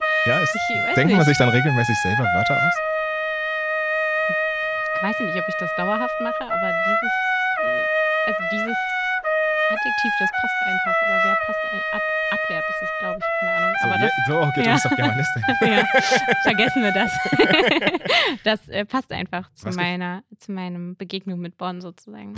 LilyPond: \new Staff \with { instrumentName = "trumpet" } { \time 4/4 \tempo 4 = 109 dis''4 f''4 fis''4 gis''4 | f''4 dis''2.~ | dis''2.~ dis''8. e''16~ | e''8. fis''4 dis''4. e''8 fis''16~ |
fis''8. dis''4 gis''4 fis''4 e''16~ | e''8. dis''2.~ dis''16 | e''4 g''4 fis''2 | g''2 fis''2 | }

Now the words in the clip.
Ja, es, ich nicht. man sich dann regelmäßig selber Wörter aus? Ich weiß nicht, ob ich das dauerhaft mache, aber dieses, äh, also dieses Adjektiv, das passt einfach. Oder wer passt? ein Ad Adverb ist es, glaube ich, keine Ahnung. So, aber je, das, so okay, du ja. bist doch Germanistin. ja, vergessen wir das. das äh, passt einfach zu Was meiner, zu meinem Begegnung mit Bonn sozusagen.